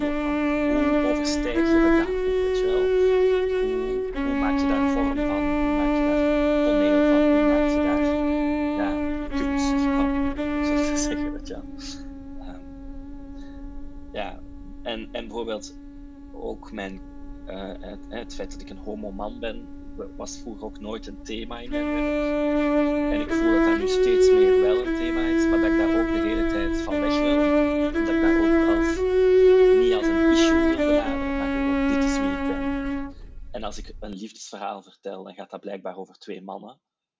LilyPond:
\new Staff \with { instrumentName = "viola" } { \time 4/4 \tempo 4 = 58 d'4. e'8 fis'2 | cis'4 d'2.~ | d'4 cis'4 d'4 cis'4~ | cis'1~ |
cis'1~ | cis'4 d'4. e'8 fis'4 | e'2 d'4 e'4 | fis'4 e'8. d'16 cis'2 | }